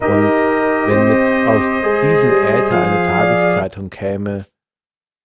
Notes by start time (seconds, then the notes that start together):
0.00 D#4 G4 A#4 D#5
0.89 C4 C5
1.81 G#3 G#4
2.27 G3
2.70 F3 F5
3.18 D5